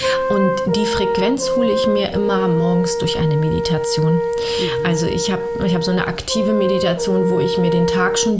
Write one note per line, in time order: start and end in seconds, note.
0.00 0.68 C5
0.68 1.37 A#4
1.38 2.08 C5
2.11 6.27 A#4
6.27 6.97 C5
6.97 8.37 A#4